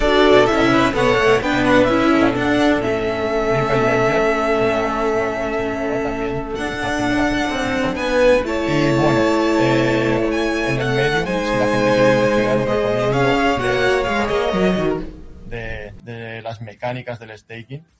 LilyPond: <<
  \new Staff \with { instrumentName = "violin" } { \time 4/4 \tempo 4 = 128 d''4 e''4 fis''4 g''8 fis''8 | e''4 fis''4 e''2~ | e''1~ | e''2 fis''2~ |
fis''4 gis''4 a''2~ | a''2 gis''4 fis''4 | gis''2. dis''4 | f''4 fis''4 f''8 dis''4. | }
  \new Staff \with { instrumentName = "violin" } { \time 4/4 a'4. b'8 cis''4 b'4~ | b'8 a'2.~ a'8~ | a'1~ | a'1~ |
a'4 b'4 cis''2~ | cis''1 | c''1 | cis''2.~ cis''8. ais'16 | }
  \new Staff \with { instrumentName = "viola" } { \time 4/4 fis'4 e'4 a'4 d'4 | e'4 d'4 cis'2~ | cis'1~ | cis'2 d'2~ |
d'2 e'2~ | e'2. a'4 | dis'2. gis'4~ | gis'4 fis'4 gis'4 ais'8 fis'8 | }
  \new Staff \with { instrumentName = "cello" } { \time 4/4 d'4 cis'4 b8 a8 b4 | cis'4 d'4 a2~ | a1~ | a2 d'2 |
c'4 b4 a2~ | a1 | gis1 | cis'4 ais4 gis8 ais8 fis8 dis8 | }
>>